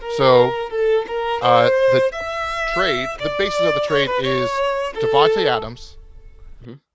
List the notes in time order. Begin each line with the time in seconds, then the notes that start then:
0.00 A#4
0.70 A4
1.07 A#4
1.41 C5
2.11 E5
3.19 D5
3.88 C#5
4.06 B4
4.23 C#5
4.94 A4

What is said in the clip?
So, uh, the trade, the basis of the trade is Davante Adams mm-hmm.